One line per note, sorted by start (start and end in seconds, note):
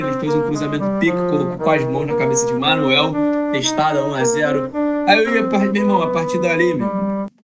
0.00 0.25 C4
0.26 0.52 A#3
0.53 0.78 G#3
0.78 1.05 G3
1.05 1.57 F3
1.57 2.07 D#3
2.07 2.59 A#3
2.63 3.11 C4
3.11 3.63 D4
3.63 4.15 D#4
4.19 4.42 A#3
4.42 4.68 C4
4.72 5.23 D4
5.23 5.75 C4
5.75 6.78 B3
6.78 7.28 G3